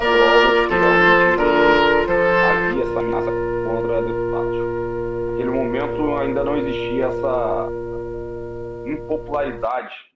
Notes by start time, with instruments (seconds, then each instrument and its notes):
0.00 bassoon A#3, clarinet F4, oboe A#4, flute D5
0.69 bassoon F3, oboe A4, flute C5
1.35 bassoon D3, flute A#4, oboe A#4
2.06 bassoon F3, oboe A4, flute C5
2.74 bassoon A#2, oboe A#4, flute D5